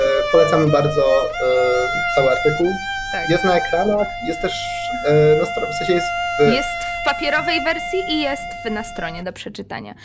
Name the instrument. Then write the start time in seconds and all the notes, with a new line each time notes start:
violin
0.00 D5
0.67 D#5
1.32 F5
2.63 G5
3.98 F5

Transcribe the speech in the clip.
e, polecamy bardzo e, cały artykuł. Tak. Jest na ekranach, jest też e, na stronie, w sensie jest w... Jest w papierowej wersji i jest w, na stronie do przeczytania.